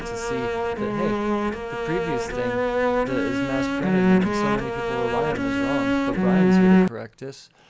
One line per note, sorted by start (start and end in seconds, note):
0.00 0.76 A#3
0.76 1.53 G#3
1.53 2.30 A#3
2.30 3.07 B3
3.07 3.83 C#4
3.83 4.21 F#3
4.23 4.59 G#3
4.59 5.36 A#3
5.36 6.13 C#4
6.15 6.88 F#3